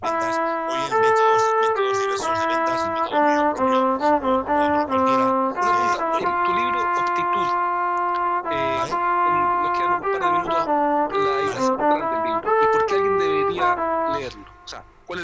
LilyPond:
\new Staff \with { instrumentName = "trombone" } { \time 4/4 \tempo 4 = 135 e'2 a'2 | g'4 e'2 d'4 | c'4 d'8 c'8 d'4 c'4~ | c'8 f'4 e'8 f'2~ |
f'2. e'4 | f'2~ f'8 g'8 f'8 e'8 | d'4 g'4 c'8 d'8 e'4 | a'4 g'4. f'8 e'4 | }